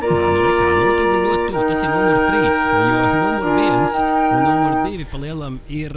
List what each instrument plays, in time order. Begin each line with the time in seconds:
0.00 bassoon A#3, clarinet F4, oboe D5, flute A#5
1.51 bassoon D#3, clarinet D#4, oboe A#4, flute G5
2.89 bassoon D#4
3.41 bassoon D4, clarinet F4, flute G#5
3.91 clarinet D#4, bassoon D#4, flute G5